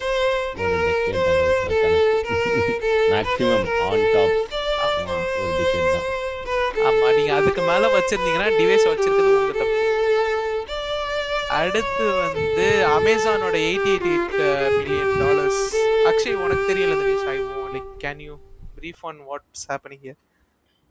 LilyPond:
\new Staff \with { instrumentName = "violin" } { \time 4/4 \tempo 4 = 107 c''4 ais'4 c''4 a'4 | ais'4 a'8. b'16 c''8 ais'8 a'4 | d''4 c''2~ c''8 b'8 | a'4 g'8 c''4 b'8 a'4 |
g'4 a'2 d''4~ | d''4 cis''4 a'2~ | a'8 g'8 f'8 g'8 gis'8 g'4. | a'4 g'2. | }